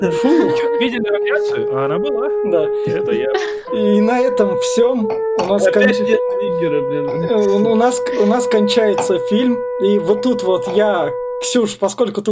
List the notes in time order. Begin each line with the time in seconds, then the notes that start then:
0.00 A#4
0.92 G#4
3.64 B4
5.00 A4
5.47 B4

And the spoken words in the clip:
Фу, Видели радиацию? А она была. да. Это я. И на этом всем у нас Опять нет блин. Э, У нас, у нас кончается фильм, и вот тут вот я, Ксюш, поскольку ты